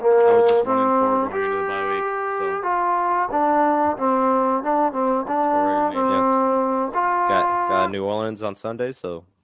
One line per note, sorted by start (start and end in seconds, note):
0.00 0.64 A#3
0.64 1.30 C4
1.31 2.62 G4
2.62 3.28 F4
3.31 3.97 D4
3.97 4.63 C4
4.63 4.92 D4
4.92 5.25 C4
5.27 5.93 D4
5.93 6.91 C4
6.94 7.92 F4